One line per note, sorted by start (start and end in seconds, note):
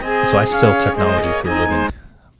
0.00 0.48 C4
0.00 1.45 G#4
0.00 0.47 D#5
0.00 0.50 G#5
0.51 0.95 C#4
0.51 0.97 C#5
0.51 0.95 F5
0.95 1.19 G#3
0.95 1.20 C5
0.95 1.42 D#5
1.20 1.44 A#3
1.20 1.44 C#5
1.44 1.67 C4
1.44 1.90 D#4
1.44 1.68 D#5
1.44 1.90 G#5
1.67 1.90 G#3
1.67 1.90 C5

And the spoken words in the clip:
so I sell technology for a living,